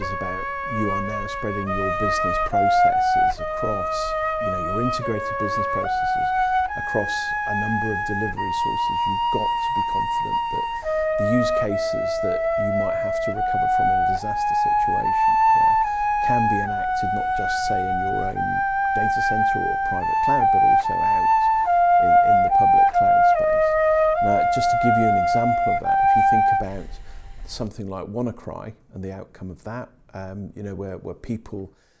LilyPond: \new Staff \with { instrumentName = "flute" } { \time 4/4 \tempo 4 = 72 cis''2 dis''4 f''8 fis''8 | dis''2 cis''4 fis''4 | gis''2 ais''2~ | ais''4 dis''4 e''2 |
fis''4 gis''4 a''4 gis''4 | fis''2 g''2 | a''8 g''8 a''4 f''4 g''8 f''8 | dis''4 f''2 g''4 | }